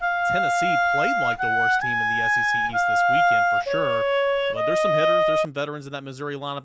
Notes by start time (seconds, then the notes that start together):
0.00 F5
1.37 F#5
1.80 G#5
2.72 F5
3.65 C#5
4.55 D#5